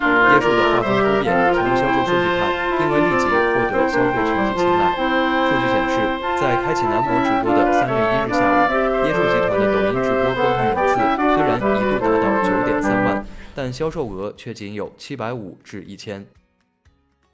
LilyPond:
<<
  \new Staff \with { instrumentName = "flute" } { \time 4/4 \tempo 4 = 145 ais'8 c''8 d''4 e''4 f''8. g''16~ | g''4 a''2. | g''2. a''4 | g''2. a''8 g''8 |
a''4. g''8 f''4 e''4 | f''4 e''4 d''2 | e''4 fis''4 g''4 fis''4 | e''8 d''8 c''2 b'4 | }
  \new Staff \with { instrumentName = "oboe" } { \time 4/4 f'4 ais'4 c''8 ais'8 a'8. ais'16 | c''2. d''4~ | d''4 c''2.~ | c''1~ |
c''4 e''4 a'8 b'8 cis''4 | d''4. c''4. b'4 | c''2 d''8 e''8 d''8 a'8 | b'4 a'2 g'4 | }
  \new Staff \with { instrumentName = "clarinet" } { \time 4/4 d'8 dis'8 f'4 g'4 c'8 f'8~ | f'8 e'8 f'2.~ | f'4 e'8 d'8 e'4 f'4 | e'2. f'4~ |
f'4 e'4 f'4 a'4 | d'4 g'4 a'4 g'4~ | g'4 a'4 g'8 e'8 fis'4 | g'8 fis'8 e'4 d'2 | }
  \new Staff \with { instrumentName = "bassoon" } { \time 4/4 ais,4 ais8 a8 g4 f4 | c4 f4 f'8 e'8 d'8 c'8 | ais4 c'8 ais8 a8 g8 f4 | c'2. f'4~ |
f'8 e'8 cis'4 d'4 a4 | b4 c'4 f4 g4 | c'4 b8 a8 b8 cis'8 d'4 | g4 a8 g8 fis8 d8 g4 | }
>>